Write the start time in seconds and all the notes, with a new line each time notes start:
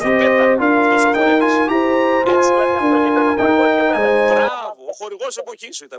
0.00 C4 G4 C5 D#5
0.58 D4 F4 A#4 F5
1.14 D#4 G5
1.40 F4 G#5
1.67 E4 G4 C5 A#5
2.25 F4 G#5
2.80 D4 A#4
3.37 D#4 G5
3.93 G#3 C5 G#5